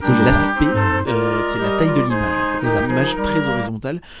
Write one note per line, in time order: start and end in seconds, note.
0.00 0.55 G3
0.00 0.53 D4
0.00 0.75 G4
0.00 0.52 A#4
0.53 1.04 C4
0.53 1.04 D#4
0.53 1.05 C5
0.75 1.01 A4
1.04 1.30 A#3
1.04 1.55 F4
1.04 2.08 A#4
1.04 1.58 D5
1.30 1.56 G#3
1.55 2.09 G3
1.55 1.81 G4
1.55 1.85 D#5
1.84 2.09 F4
1.84 2.09 D5
2.08 2.62 G#3
2.08 3.40 D#4
2.08 2.61 G#4
2.08 2.60 C5
2.60 2.88 D#3
2.60 2.88 G4
2.60 3.65 A#4
2.88 3.14 F3
2.88 3.14 G#4
3.16 3.69 G3
3.16 3.68 A#4
3.44 3.69 A#3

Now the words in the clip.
c'est l'aspect, euh, c'est la taille de l'image en fait. C'est une image très horizontale,